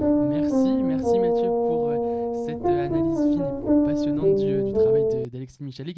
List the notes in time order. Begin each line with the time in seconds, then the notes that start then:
0.00 D4
0.50 C4
1.03 A#3
2.63 F4
2.90 E4
3.15 D4
3.36 C#4
3.66 D4
4.20 G3
4.73 A3